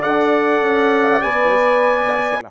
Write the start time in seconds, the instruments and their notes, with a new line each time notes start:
0.00 bassoon D4, horn A4, trumpet D5 F#5
0.60 bassoon C#4
1.21 bassoon B3, horn B4, trumpet G#5